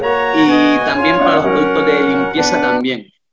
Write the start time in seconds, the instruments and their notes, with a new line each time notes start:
0.00 tuba A#3, trombone F#4, clarinet C#5, trumpet A#5
0.46 tuba B3, clarinet D#5, trumpet G#5
0.92 tuba C#4, trombone F4, clarinet C#5
1.19 trumpet F#5
1.41 tuba F#3, trombone C#4, clarinet A#4
2.36 tuba B3, trombone D4, clarinet B4